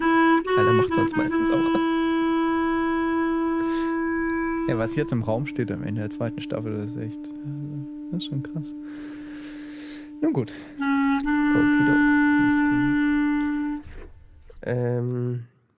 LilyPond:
\new Staff \with { instrumentName = "clarinet" } { \time 4/4 \tempo 4 = 139 e'4 fis'4 e'8 dis'8 e'4~ | e'1~ | e'1 | d'1~ |
d'1~ | d'1~ | d'4 cis'4 d'2~ | d'1 | }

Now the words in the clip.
Weil da macht man es meistens auch. Ja, was jetzt im Raum steht am Ende der zweiten Staffel, das ist echt, also, das ist schon krass. Nun gut, Okidok. nächstes Thema. Ähm,